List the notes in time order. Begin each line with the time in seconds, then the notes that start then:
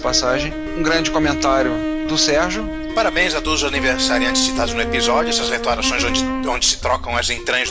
0.00 D#4
0.24 D4
0.49 D#4
3.74 C4
4.65 A#3
5.81 C4
5.96 C#4
6.06 C4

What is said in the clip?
passagem. Um grande comentário do Sérgio. Parabéns a todos os aniversariantes citados no episódio. Essas declarações onde, onde se trocam as entranhas